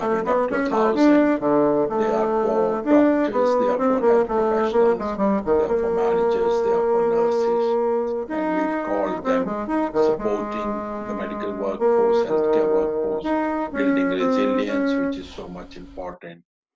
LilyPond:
\new Staff \with { instrumentName = "bassoon" } { \time 4/4 \tempo 4 = 127 a8 b8 cis'8 a8 d'4 d4 | a2 d'4 b4 | c'8 ais8 a4 ais8 gis8 g8 dis8 | ais1~ |
ais4. dis'2 c'8 | gis8 dis'8 dis8 gis2~ gis8~ | gis4 ais4 dis2 | dis'4 cis'4 c'4 cis'4 | }